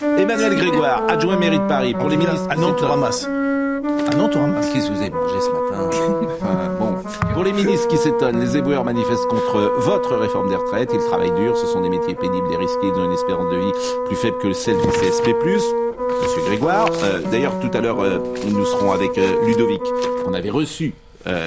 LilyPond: \new Staff \with { instrumentName = "bassoon" } { \time 4/4 \tempo 4 = 94 d'8 cis'8 b8 a8 g4 fis4 | b4 cis'4 d'2 | b4 e4 fis4 gis4 | ais4 fis4 b2~ |
b4 ais2 b4~ | b2. ais4~ | ais4 b4 e4 fis4 | b,4 b4 ais4 b4 | }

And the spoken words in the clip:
Emmanuel Grégoire, adjoint mairie de Paris, pour les ministres. À Nantes, on ramasse. Ah non, tu. Qu'est-ce que vous avez mangé ce matin? Bon, pour les ministres qui s'étonnent, les éboueurs manifestent contre votre réforme des retraites. Ils travaillent dur, ce sont des métiers pénibles et risqués, ils ont une espérance de vie plus faible que celle du CSP+. Monsieur Grégoire, euh, d'ailleurs tout à l'heure euh, nous serons avec euh, Ludovic, qu'on avait reçu,